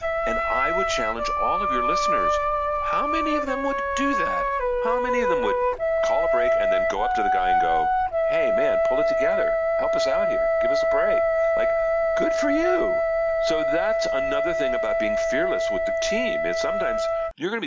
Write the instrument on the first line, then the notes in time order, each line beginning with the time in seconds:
flute
0.01 E5
1.17 D5
3.46 C#5
4.59 B4
5.78 E5
6.94 F#5
8.10 E5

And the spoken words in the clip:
And I would challenge all of your listeners. How many of them would do that? How many of them would call a break and then go up to the guy and go, Hey man, pull it together help us out here. Give us a break. Like, good for you. So that's another thing about being fearless with the team is sometimes you're going to